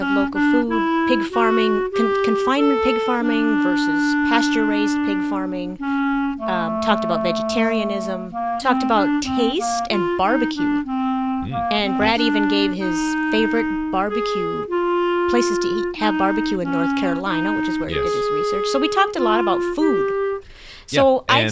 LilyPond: \new Staff \with { instrumentName = "clarinet" } { \time 4/4 \tempo 4 = 94 cis'8 d'8 e'4 fis'4 g'4 | a'4 d'2.~ | d'4 cis'4 a2~ | a4 ais8 c'8 d'8 c'8 ais8 f'8 |
dis'8 d'8 c'4 ais8 c'8 d'4 | dis'2 gis'4 f'4~ | f'4 dis'4 cis'4 dis'4 | gis'2 f'4 g'4 | }